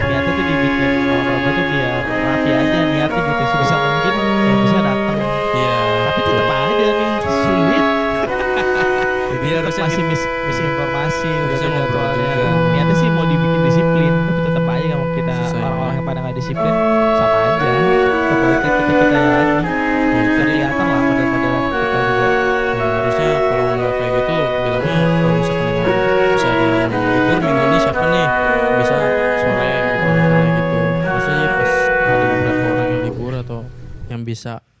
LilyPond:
<<
  \new Staff \with { instrumentName = "clarinet" } { \time 4/4 \tempo 4 = 58 cis''2 dis''4 f''4 | dis''2. e''4 | fis''4 gis''2.~ | gis''1 |
e''4 fis''2 gis''4~ | gis''4 fis''4 e''4 dis''4 | cis''2 fis''8 e''8 dis''4~ | dis''4 cis''4. b'4. | }
  \new Staff \with { instrumentName = "oboe" } { \time 4/4 gis'2. cis''4~ | cis''4 c''2 cis''4 | b'1~ | b'1 |
cis''2 b'8 a'8 gis'4 | cis''2. b'4~ | b'4 ais'4 b'8 cis''8 fis'4 | gis'2 fis'2 | }
  \new Staff \with { instrumentName = "cello" } { \time 4/4 f'2 dis'4 ais'4~ | ais'4 gis'2. | fis'4 e'2.~ | e'1~ |
e'4 fis'8 e'8 d'4 dis'4 | e'4 fis'2. | gis'4 fis'8 e'8 dis'8 cis'8 b4~ | b2 ais4 dis'4 | }
  \new Staff \with { instrumentName = "double bass" } { \time 4/4 cis'2 c'4 ais8 gis8 | g4 gis2 cis'4 | dis'4 e'2. | e1 |
a4 ais4 b4 c'4 | cis'4 ais2 b4 | e4 fis4 gis8 ais8 b8 ais8 | gis8 fis8 e4 fis4 b,4 | }
>>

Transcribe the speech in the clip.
Niatnya tuh dibikin malam Rabu tuh biar rapi aja niatnya gitu. Sebisa mungkin yang bisa datang. iya. Tapi betul. tetap aja nih sulit. Begitu Iya, harusnya masih kita- mis, misinformasi udah ada ngobrol jadwalnya. juga. Niatnya sih mau dibikin disiplin, tapi tetap aja kalau kita ya. orang-orang yang pada nggak disiplin sama aja. Tetap balik ke kita kitanya lagi. Iya, Ya tadi kelihatan lah model-modelan kita juga. ya harusnya kalau nggak kayak gitu bilangnya kalau misalkan emang bisa ada yang libur minggu ini siapa nih bisa sore gitu misalnya gitu. Harusnya sih pas ada beberapa orang yang libur atau yang bisa